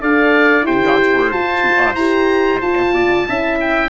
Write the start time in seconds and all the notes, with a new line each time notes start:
0.00 D4 A4 D5 F5
0.62 E4 G4 C5 G5
1.31 F4 A5
1.94 E4 G4 A#5
2.61 F4 A5
2.94 D5
3.28 C#4 E4 E5
3.60 G5